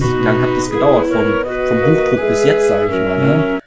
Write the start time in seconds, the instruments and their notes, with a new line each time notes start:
0.00 tuba B2, viola D#4, clarinet F#4, flute B4
0.68 tuba B3, viola E4, clarinet G#4
1.08 clarinet A#4, flute C#5
1.43 viola F#4, clarinet B4, flute D#5
1.81 tuba A#3
2.16 tuba G#3, viola G#4, flute E5
2.88 tuba F#3, viola C#4, clarinet A#4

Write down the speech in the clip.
Mhm. Wie lange hat das gedauert von, vom Buchdruck bis jetzt, sage ich mal, ne? Mhm.